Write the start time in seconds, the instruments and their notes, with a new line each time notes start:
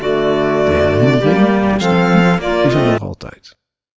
0.00 cello D3, saxophone A3, clarinet F#4, violin D5
1.18 cello G3, saxophone A#3, clarinet G4
1.79 cello F3, saxophone C4, clarinet A4, violin F5
2.38 cello A#3, saxophone A#3, clarinet F4, violin D5
2.71 cello A3, saxophone C4, violin D#5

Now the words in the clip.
De herinnering, dus de piep, is er nog altijd.